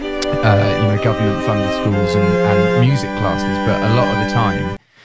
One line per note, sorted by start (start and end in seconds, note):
0.00 0.95 B3
0.00 0.96 D4
0.00 1.90 G4
0.00 0.95 D5
0.95 1.91 C4
0.95 1.91 D#4
0.95 1.90 D#5
1.90 2.87 F3
1.90 2.86 G#4
1.90 2.85 C5
1.90 2.86 F5
2.85 4.77 G3
2.85 4.76 D4
2.85 4.76 B4
2.85 4.77 G5